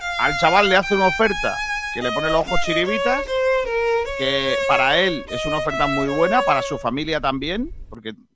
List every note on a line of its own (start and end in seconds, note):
0.00 0.81 F5
0.82 1.22 G5
1.23 2.00 G#5
2.00 2.41 D#5
2.47 2.64 F5
2.64 2.84 D#5
2.85 3.25 C#5
3.27 3.65 C5
3.65 4.05 A#4
4.05 5.26 C#5
5.27 5.68 D#5
5.69 6.07 E5
6.07 6.88 C#5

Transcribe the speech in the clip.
al chaval le hace una oferta que le pone los ojos chiribitas, que para él es una oferta muy buena, para su familia también, porque